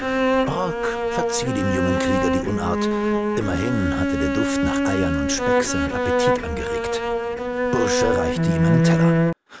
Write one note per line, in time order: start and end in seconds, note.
0.00 0.47 C4
0.47 1.45 A#3
1.45 2.44 C4
2.46 3.41 G#3
3.41 5.37 C#4
5.37 5.62 B3
5.66 5.90 C#4
5.90 6.39 B3
6.39 7.37 A#3
7.37 8.35 B3
8.35 9.33 E3